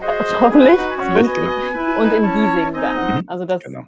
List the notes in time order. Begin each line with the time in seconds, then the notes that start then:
0.00 F#4 G#4 C5 D#5
0.49 E4 B4 G#5
0.72 D#4 F#4 F#5
0.89 G#5
0.96 C#4 C#5 F#5
1.22 B3 D#5 G#5
1.72 E4 B4
2.01 D#4
2.21 C#4 C#5 A5
2.72 C4 D#4 D#5 G#5
2.95 F#5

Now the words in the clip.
hoffentlich, hoffentlich und, genau. und, in Giesing dann. Mhm, also das, genau.